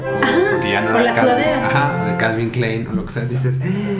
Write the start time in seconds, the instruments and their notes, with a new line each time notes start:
0.00 cello E4, saxophone G4 C5, trumpet G5
0.48 saxophone F4, cello F4, trumpet A5
0.94 cello A#3, saxophone D5, trumpet G5
1.20 saxophone E4
1.30 saxophone D4
1.40 cello C4, saxophone E4 C5
1.87 cello F3, saxophone A4, trumpet F5